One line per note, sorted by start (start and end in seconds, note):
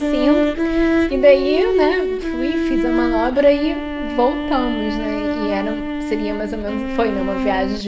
0.00 0.55 D4
0.56 1.09 E4
1.09 2.20 F#4
2.22 3.33 E4
3.34 6.65 D4
6.65 7.76 C4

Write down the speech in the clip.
cinto. E daí, né, fui, fiz a manobra e voltamos, né? E era, seria mais ou menos, foi, né, uma viagem de